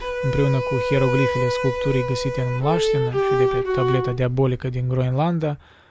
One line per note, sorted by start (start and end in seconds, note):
0.00 2.61 B4
2.61 3.12 A4
3.12 3.64 G4
3.64 4.17 F#4